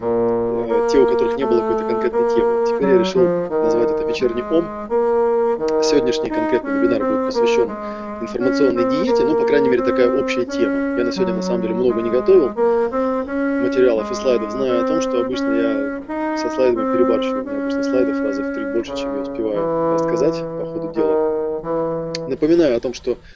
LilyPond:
\new Staff \with { instrumentName = "bassoon" } { \time 4/4 \tempo 4 = 86 ais,4 ais4 a4 ais4 | fis8 f8 dis4 gis4 ais4 | dis4 dis'8 cis'8 c'8 ais8 gis4 | cis'8 c'8 ais4 c'4 cis'4 |
fis4 gis4 ais8 c'8 cis'4 | gis4 c'4 cis'4 dis'4 | c'4 cis'2 cis4 | e2 dis4 e4 | }